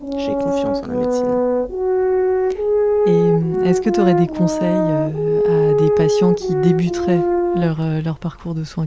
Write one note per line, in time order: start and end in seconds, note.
0.00 0.84 C#4
0.84 1.69 B3
1.69 2.55 F#4
2.55 3.41 G#4
3.41 3.83 F#4
3.83 4.26 F4
4.26 5.12 D#4
5.14 6.41 G#4
6.41 6.83 F#4
6.85 7.71 F4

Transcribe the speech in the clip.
J'ai confiance en la médecine. Et euh, est-ce que tu aurais des conseils euh, à des patients qui débuteraient leur, euh, leur parcours de soins?